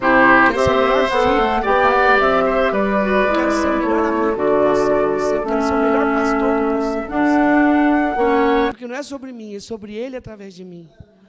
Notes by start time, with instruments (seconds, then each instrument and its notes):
0.00 bassoon C3, clarinet E4, oboe G4, flute C5
0.52 bassoon C4, clarinet G4, oboe C5, flute E5
1.09 bassoon B3, clarinet A4, flute F#5
1.36 bassoon A3
1.62 bassoon B3, clarinet G4, oboe D5, flute G5
1.90 flute F#5
2.19 bassoon C4, flute E5
2.45 oboe C5
2.71 bassoon G3, oboe B4, flute D5
3.02 clarinet F#4
3.26 bassoon G#3, clarinet E4
3.81 bassoon A3, oboe A4, flute C#5
4.35 bassoon D3, clarinet F#4, flute D5
5.43 bassoon A3, clarinet C#4, flute E5
7.07 clarinet D4, bassoon D4, flute F#5
8.16 bassoon A#3, clarinet C#4, oboe C#5